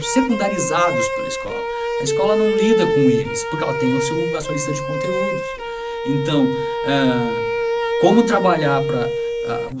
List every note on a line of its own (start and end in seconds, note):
0.00 0.29 A#4
0.29 1.47 C5
1.48 2.06 A#4
2.06 3.24 A4
3.24 4.41 A#4
4.43 5.58 C5
5.58 9.70 A#4